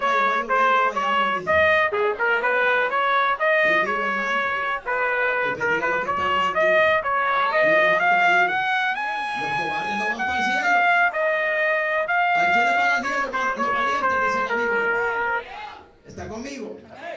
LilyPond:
\new Staff \with { instrumentName = "trumpet" } { \time 4/4 \tempo 4 = 124 cis''4 c''4 cis''4 dis''4 | gis'8 ais'8 b'4 cis''4 dis''4 | cis''2 b'4. ais'8 | b'8 cis''4 dis''4 cis''4 dis''8~ |
dis''8 f''4 fis''4 gis''4.~ | gis''4 fis''4 f''4 dis''4~ | dis''4 f''2 cis''8 c''8 | cis''4 c''4 ais'2 | }